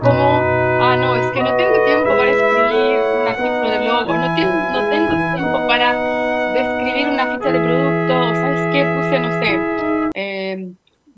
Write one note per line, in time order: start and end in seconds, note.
0.00 1.36 B2
0.00 1.34 D#4
0.00 1.34 F#4
0.00 1.37 B4
1.34 1.66 B3
1.34 2.02 F#4
1.34 2.69 B4
1.34 2.04 D#5
1.66 2.00 A3
2.03 2.68 G#3
2.03 3.37 E4
2.03 2.70 E5
2.68 3.36 A3
2.68 3.37 C#5
2.68 4.05 F#5
3.37 4.04 B3
3.37 4.05 D#4
3.37 10.11 B4
4.04 4.38 E3
4.04 5.40 E4
4.04 5.37 G#5
4.41 4.73 F#3
4.73 5.07 G#3
5.08 5.41 E3
5.37 7.44 B3
5.37 7.40 D#4
5.37 7.39 F#5
7.40 9.46 E3
7.40 10.10 G#4
7.40 10.12 E5
9.48 9.77 E4
9.77 10.11 D#4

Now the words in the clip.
como, ah, no, es que no tengo tiempo para escribir un artículo de blog, o no, no tengo tiempo para describir una ficha de producto, o sabes qué, puse, no sé, eh,